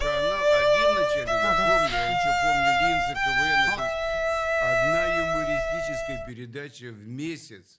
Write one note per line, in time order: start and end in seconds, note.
0.00 1.25 D5
1.26 1.89 E5
1.91 3.14 F5
3.14 3.77 G5
3.78 6.30 E5